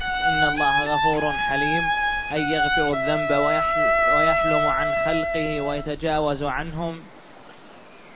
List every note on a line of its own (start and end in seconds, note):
0.00 0.56 F#5
0.56 0.86 G#5
0.86 1.15 A5
1.17 2.34 G#5
2.35 2.93 F#5
2.93 5.87 E5